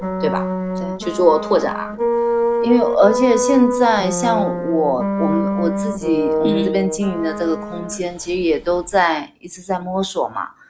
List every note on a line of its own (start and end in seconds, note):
0.00 1.00 F#3
1.00 1.97 G#3
1.97 2.97 A#3
2.98 3.98 B3
3.99 4.97 F3
4.97 5.97 G3
6.00 6.99 D#3
6.99 7.99 G#3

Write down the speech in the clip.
对吧？对，去做拓展啊。因为而且现在像我我们我自己我们这边经营的这个空间，其实也都在一直在摸索嘛。